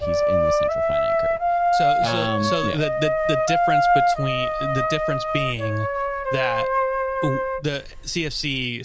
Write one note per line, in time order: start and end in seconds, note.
0.00 0.68 D5
0.68 1.38 E5
1.39 2.05 F5
2.05 2.75 C#5
2.78 3.47 D#5
3.47 4.14 F5
4.14 5.54 D#5
5.58 6.24 C#5
6.24 7.64 C5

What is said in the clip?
he's in the central finite curve. So so Um, so yeah. the, the the difference between the difference being that the CFC